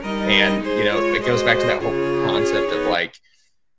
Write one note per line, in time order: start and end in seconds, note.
0.00 0.60 G3
0.00 0.90 D#4
0.00 0.59 A#4
0.00 0.62 D#5
0.60 1.77 G#3
0.60 0.89 G#4
0.60 0.92 C5
0.89 1.20 F4
0.89 1.19 C#5
0.89 1.21 C#5
1.20 1.79 F#4
1.20 1.79 C5
1.20 1.80 D#5
1.79 2.38 C#3
1.79 2.67 F4
1.79 2.95 G#4
1.79 2.95 C#5
2.38 2.68 C#4
2.67 2.95 B3
2.67 2.95 D#4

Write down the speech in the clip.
And you know it goes back to that whole concept of like